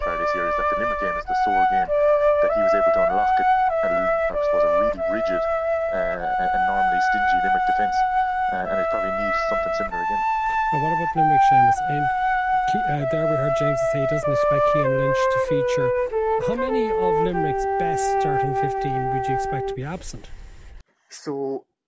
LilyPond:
\new Staff \with { instrumentName = "flute" } { \time 4/4 \tempo 4 = 97 d''2 fis''4 d''4 | e''4 fis''4 e''4 d''4 | e''2 fis''2~ | fis''2 e''2 |
a''2 g''4 fis''4~ | fis''4 e''2 d''4 | c''4 b'4 a'8 b'16 c''16 a'4 | g'1 | }